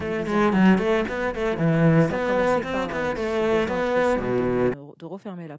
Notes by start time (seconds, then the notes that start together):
0.00 A3
0.26 G#3
0.53 F#3
0.78 A3
1.08 B3
1.34 A3
1.57 E3
2.10 B3
2.63 C4
2.91 B3
3.16 A3
3.68 B3
4.19 B2